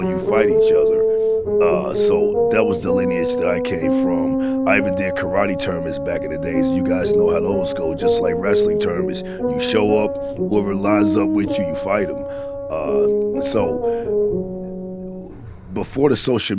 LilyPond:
\new Staff \with { instrumentName = "tuba" } { \time 4/4 \tempo 4 = 126 fis8 gis8 a2 gis8 fis8 | gis4 ais4 b2 | c'2 cis'2~ | cis'4.~ cis'16 c'4 gis4 cis'16~ |
cis'8. ais4 gis4 fis4 b16~ | b8. cis'4 fis4 dis'4~ dis'16 | cis'2. gis4 | cis'8 b8 ais8 gis8 fis2 | }